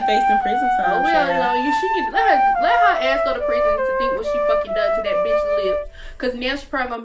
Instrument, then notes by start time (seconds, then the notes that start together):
flute
0.00 G5
0.41 F#5
0.82 G5
1.27 A5
2.13 G5
2.55 F5
2.94 E5
3.39 D5
3.77 C5
4.23 D5
4.66 E5
5.04 D5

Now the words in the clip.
facing prison time. Oh well, you know, you she need let her let her ass go to prison to think what she fucking done to that bitch lips. Cause now she probably gonna